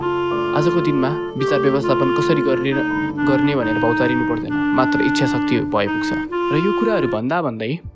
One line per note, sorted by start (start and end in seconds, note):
0.00 1.33 F4
1.37 1.80 G4
1.80 2.68 F4
2.68 3.12 D#4
3.13 3.58 D4
3.58 4.46 D#4
4.46 5.80 D4
5.83 6.28 D#4
6.28 7.18 F4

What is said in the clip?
आजको दिनमा विचार व्यवस्थापन कसरी गर्ने गर्ने भनेर भौतारिनु पर्दैन मात्र इच्छा शक्ति भए पुग्छ र यो कुराहरू भन्दा भन्दै